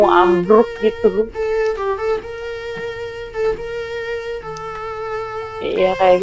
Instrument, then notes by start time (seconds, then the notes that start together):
viola
0.00 F4
0.44 A#4
1.34 A4
1.77 G4
1.98 A4
2.22 A#4
3.33 A4
3.57 A#4
4.42 A4
5.77 C5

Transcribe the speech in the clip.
mau ambruk gitu Iya kayak